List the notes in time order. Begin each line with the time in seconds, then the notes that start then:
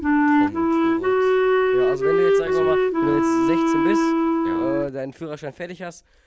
0.00 D4
0.51 E4
1.00 F#4
1.98 G4
2.43 F#4
2.91 E4